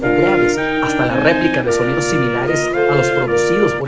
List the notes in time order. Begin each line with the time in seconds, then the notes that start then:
0.00 D4 F4 A#4 F5
0.53 D#4 G5
0.84 D4
1.08 C4 D#4 C5 G#5
1.63 A#3 F4 A#4 D5
2.46 D#5
2.72 A3 C5 F5
3.26 A#3 A#4 D5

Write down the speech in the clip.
o graves, hasta la réplica de sonidos similares a los producidos por